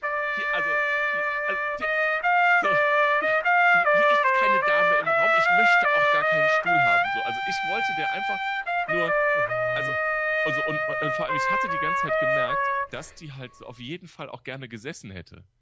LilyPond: \new Staff \with { instrumentName = "trumpet" } { \time 4/4 \tempo 4 = 149 d''1~ | d''8 dis''4 f''4 d''4. | dis''8 f''4 d''4 c''4 d''8~ | d''8 e''4 f''4 d''4 dis''8~ |
dis''8 f''4 g''2~ g''8~ | g''4. f''8 dis''8 d''4 dis''8~ | dis''1 | c''4 cis''4 dis''4 cis''4 | }